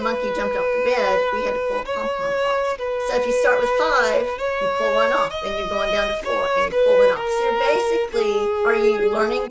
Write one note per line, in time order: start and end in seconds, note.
0.00 1.85 B4
1.85 2.77 C#5
2.78 4.38 B4
4.38 5.30 C#5
5.30 6.22 D#5
6.24 6.70 C#5
6.71 7.15 B4
7.15 8.08 A#4
8.12 9.48 G#4